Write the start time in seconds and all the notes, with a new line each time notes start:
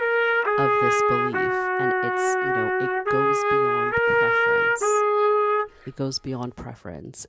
0.00 A#4
0.45 G#4
1.33 F#4
3.06 G#4
3.91 A#4
4.81 G#4